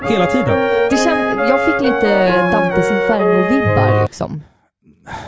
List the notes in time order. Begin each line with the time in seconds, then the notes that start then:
0.00 C#4 G#4 C#5 F5
0.45 C4 A#4 G5
0.70 A#3
0.89 G#4 D#5 G#5
0.95 C4
1.35 C#4 C#5 F5
1.81 A#3 C#4 F#5
2.03 D#4
2.26 F3 F4 G#5
2.49 C#4
2.70 F#3 A#4 F#5
3.17 G#3 G#4 D#5
3.62 G#2 C5
3.86 F#4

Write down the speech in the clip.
Hela tiden. Det känd, jag fick lite Dantes Inferno-vibbar liksom.